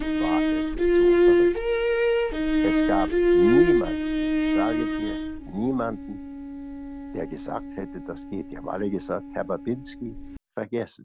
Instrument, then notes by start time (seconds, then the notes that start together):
viola
0.00 D#4
0.78 F4
1.55 A#4
2.31 D#4
3.10 F4
3.84 D#4
5.38 C#4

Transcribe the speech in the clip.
war es so verrückt. Es gab niemanden, ich sage dir, niemanden, der gesagt hätte, das geht. Die haben alle gesagt, Herr Babinski, vergessen